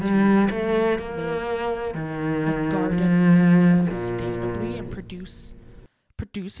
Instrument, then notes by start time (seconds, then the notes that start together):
cello
0.00 G3
0.50 A3
0.98 A#3
1.94 D#3
2.90 F3
3.89 A#2